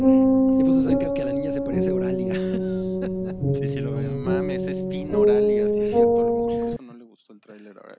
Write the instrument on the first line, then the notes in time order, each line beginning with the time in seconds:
tuba
0.00 C4
0.88 C#4
1.72 F#3
3.40 C#3
4.25 F#3
5.11 G#3
5.92 A#3